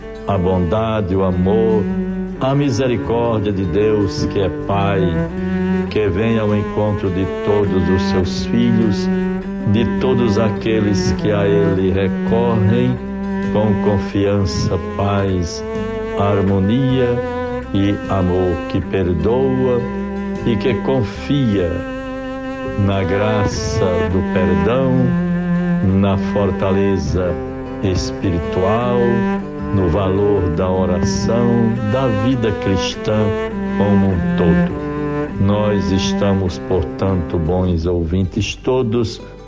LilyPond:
\new Staff \with { instrumentName = "cello" } { \time 4/4 \tempo 4 = 51 a4 fis4 cis4 d4 | e8 fis8 gis4 a8 g8 fis4 | g4 fis8 e8 fis4 g4 | gis4 a4 b4 c'4 |
g2 c'4. b8 | a8 g8 f4 g4 c4 | a8 g8 d4 g4 c'8 b8 | a8 g8 f8 d8 g4 c4 | }